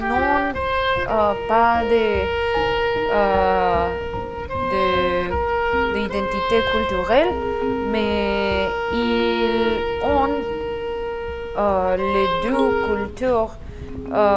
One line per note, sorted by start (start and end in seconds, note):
0.00 0.54 G4
0.54 1.08 C5
1.09 4.49 A#4
4.49 5.29 C5
5.29 6.09 A#4
6.09 7.18 C5
7.20 11.97 A#4
11.97 12.52 C5
12.52 13.06 A#4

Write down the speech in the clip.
n'ont euh, pas de, de, d'identité culturelle, mais ils ont les deux cultures